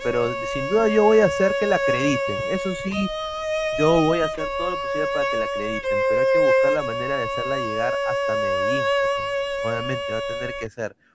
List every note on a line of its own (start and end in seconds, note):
0.00 2.90 C#5
2.92 4.37 D#5
4.37 5.82 C#5
5.82 6.78 C5
6.78 10.65 C#5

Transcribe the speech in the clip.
Pero sin duda yo voy a hacer que la acrediten. Eso sí, yo voy a hacer todo lo posible para que la acrediten, pero hay que buscar la manera de hacerla llegar hasta Medellín, porque obviamente va a tener que ser